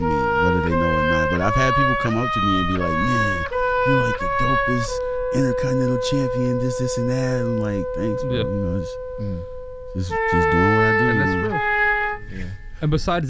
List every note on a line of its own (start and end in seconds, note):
0.00 0.70 A#4
0.70 1.39 C5
1.39 2.09 C#5
2.09 2.78 D#5
2.78 3.48 C#5
3.51 4.18 B4
4.18 4.87 C#5
4.87 10.09 B4
10.09 11.49 A4
11.50 12.20 G#4